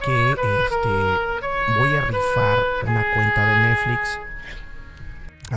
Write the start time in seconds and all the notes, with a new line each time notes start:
0.00 C#5
0.37 B4
0.70 A#4
1.41 C#5
2.12 B4
2.86 G#4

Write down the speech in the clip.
que este voy a rifar una cuenta de Netflix a